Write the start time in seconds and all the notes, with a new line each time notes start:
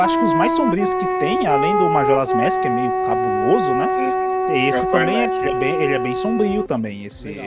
0.01 E4
0.75 F#4
1.45 G#4
2.22 F#4